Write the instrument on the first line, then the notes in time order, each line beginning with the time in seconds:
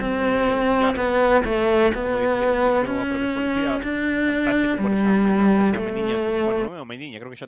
cello
0.00 C4
0.96 B3
1.44 A3
1.94 B3
2.85 C#4
3.83 D4
4.78 G3
5.75 A3